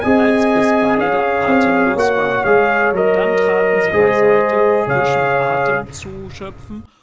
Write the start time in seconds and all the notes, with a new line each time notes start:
0.00 C4 G#4 D#5 G#5
0.98 C#4 C#5 F5
1.46 C4
1.95 A#3 F#4 F#5
2.44 G#3 G#4 F5
2.92 F#3 A#4 D#5
3.92 G#3 G#4 C5
4.86 C#3 C#5 F5